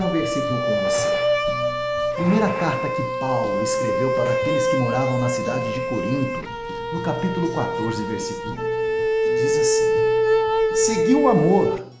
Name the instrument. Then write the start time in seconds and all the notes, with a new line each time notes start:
violin
0.00 D5
2.14 C5
6.44 A#4
8.56 A4